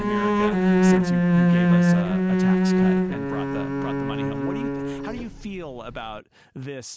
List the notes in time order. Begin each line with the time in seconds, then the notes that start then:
0.00 G#3
0.52 F#3
1.01 F3
2.08 F#3
3.09 C#3